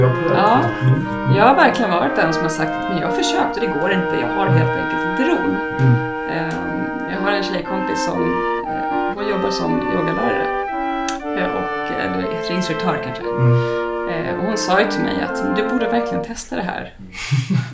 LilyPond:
<<
  \new Staff \with { instrumentName = "flute" } { \time 4/4 \tempo 4 = 118 c''2 ais'4 c''8 d''8 | dis''4 f''2 g''4~ | g''1~ | g''2. a''4 |
ais''4 g''4 a''2 | g''2 fis''2 | e''2 d''2 | c''4 ais'4 c''4 d''4 | }
  \new Staff \with { instrumentName = "oboe" } { \time 4/4 gis'2 ais'4 gis'4 | g'4 c''4 ais'2~ | ais'1~ | ais'2. c''4 |
d''4 ais'4 dis''4 d''4~ | d''4 e''4 d''2 | c''2 ais'2 | a'4 g'4 f'2 | }
  \new Staff \with { instrumentName = "clarinet" } { \time 4/4 f'4 dis'2 gis4 | dis'2 d'4 dis'4~ | dis'1~ | dis'2 f'4 dis'4 |
f'4 dis'8 f'8 g'4 fis'4 | g'4 e'4 a'2~ | a'2 f'2~ | f'8 dis'8 d'4 c'4 ais4 | }
  \new Staff \with { instrumentName = "bassoon" } { \time 4/4 f8 g8 gis4 g4 f4 | c'8 ais8 gis4 ais4 dis4~ | dis1~ | dis4 dis'4 d'4 c'4 |
ais4 dis'8 d'8 c'4 d'4 | b4 cis'4 d'4 d4 | a2 ais2 | f4 g4 a4 ais4 | }
>>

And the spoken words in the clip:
jag har prövat Ja. det. Mm. Jag har verkligen varit den som har sagt att men jag har försökt och det går inte. Jag har helt enkelt inte ron. Mm. Ehm, Jag har en tjejkompis som eh, hon jobbar som yogalärare. Eh, Och, eller heter instruktör kanske. Mm. Eh, Och hon sa ju till mig att du borde verkligen testa det här.